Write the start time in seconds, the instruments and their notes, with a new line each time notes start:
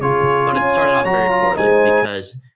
0.00 tuba C#3, trombone F4, horn G#4, trumpet C#5
0.51 tuba C#4, horn C#5, trumpet G#5
1.04 tuba F#3, trombone F#4, trumpet A#5
1.29 trombone F4
1.54 tuba G#3, trombone D#4, horn C5, trumpet G#5